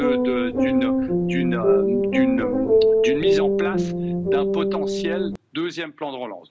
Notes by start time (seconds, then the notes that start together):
0.00 B3
0.55 C4
1.08 F3
1.61 G3
2.12 C4
2.40 B3
2.52 C4
2.66 A3
3.21 G3
3.73 F3
4.25 G3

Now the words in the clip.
de, d'une d'une d'une d'une mise en place d'un potentiel deuxième plan de relance.